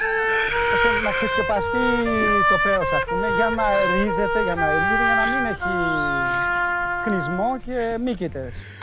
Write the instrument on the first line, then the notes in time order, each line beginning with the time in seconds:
oboe
0.00 A4
0.51 A#4
1.03 C5
1.54 A#4
2.04 D5
2.80 C5
3.07 A#4
3.57 C5
4.06 A#4
4.56 G4
5.60 F4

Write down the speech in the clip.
ώστε να ξεσκεπαστεί το πέος, ας πούμε, για να αερίζεται, για να αερίζεται, για να μην έχει κνισμό και μύκητες.